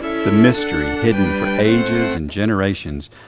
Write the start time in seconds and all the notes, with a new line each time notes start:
0.00 C#4 E4 A4 E5
0.54 D4 F#5
1.10 G3 B4 G5
1.63 A3 C4 C5 F#5